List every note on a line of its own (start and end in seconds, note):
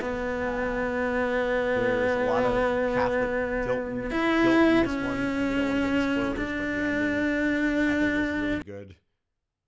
0.00 4.10 B3
4.10 4.85 E4
4.85 6.35 C#4
6.36 8.61 D4